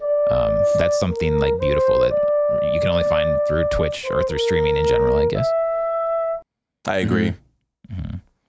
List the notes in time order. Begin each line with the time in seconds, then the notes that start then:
0.00 D5
1.08 A#4
1.59 C5
2.10 D5
4.03 C5
4.29 A#4
5.34 E5